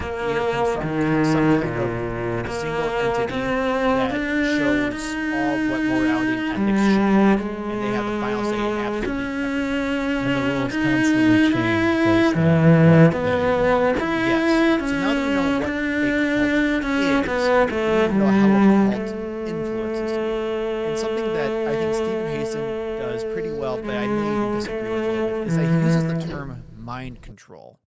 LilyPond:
\new Staff \with { instrumentName = "cello" } { \time 4/4 \tempo 4 = 73 ais4 dis4 ais,4 ais4 | c'4 d'4 dis'2 | g4 gis2 cis'4~ | cis'4 dis'4 e'4 e4 |
b4 e'4 cis'4 d'4~ | d'8 cis'8 b8 a8 g4 a4~ | a1~ | a4 gis4 a4 e4 | }